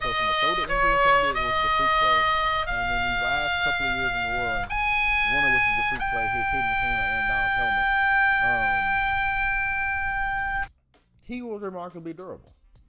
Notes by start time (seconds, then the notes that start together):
0.00 D#5
0.68 C#5
1.34 D#5
2.66 F5
4.69 G#5
5.99 G5